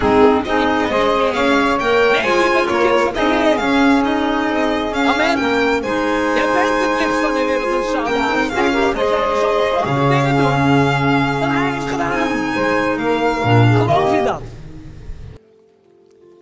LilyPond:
<<
  \new Staff \with { instrumentName = "violin" } { \time 4/4 \tempo 4 = 134 gis'4 dis''2 f''4 | g''4 gis''4 cis''4 dis''4 | f''4 dis''2 f''4 | g''4 gis''2.~ |
gis''2 g''4 f''4 | dis''2 f''2~ | f''2. gis''4~ | gis''4 f''2 dis''4 | }
  \new Staff \with { instrumentName = "saxophone" } { \time 4/4 dis'4 gis'4 c''4 cis''4~ | cis''4 c''4 ais'4 gis'4~ | gis'1 | ais'4 c''2.~ |
c''2 ais'4 gis'8 ais'8 | c''2 cis''4 gis'4~ | gis'1 | c''4 ais'4. gis'8 g'4 | }
  \new Staff \with { instrumentName = "clarinet" } { \time 4/4 c'4 dis'4 gis'2 | ais'4 f'2 dis'4 | cis'4 dis'2 cis'4~ | cis'4 dis'2.~ |
dis'4 f'8 dis'8 cis'8 dis'8 f'8 g'8 | gis'2. cis'4~ | cis'2. dis'4~ | dis'2 d'4 ais4 | }
  \new Staff \with { instrumentName = "double bass" } { \time 4/4 gis4 c'4 gis4 cis'4 | ais4 gis4 ais4 c'4 | cis'2 c'4 cis'4 | ais4 gis2.~ |
gis2 ais8 c'8 cis'4 | gis2 cis2~ | cis2. c'4 | gis4 ais4 ais,4 dis4 | }
>>